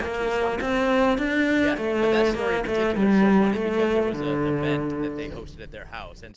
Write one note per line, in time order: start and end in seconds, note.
0.00 0.59 A#3
0.60 1.18 C4
1.18 1.76 D4
1.77 2.34 A3
2.34 2.63 A#3
2.66 2.95 A3
2.95 3.54 G3
3.54 4.12 A3
4.12 5.30 D3